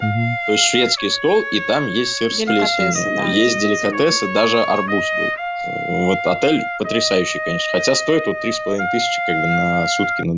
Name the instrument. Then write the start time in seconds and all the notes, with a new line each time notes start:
trumpet
0.00 F5
0.96 C#5
2.46 F5
2.94 D#5
3.92 C#5
4.87 D#5
5.37 F5
6.84 D#5
8.77 F5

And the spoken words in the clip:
Угу. То есть шведский стол, и там есть сыр с плесенью. Да, есть деликатесы, даже арбуз был. Вот отель потрясающий, конечно. Хотя стоит вот три с половиной тысячи как бы на сутки на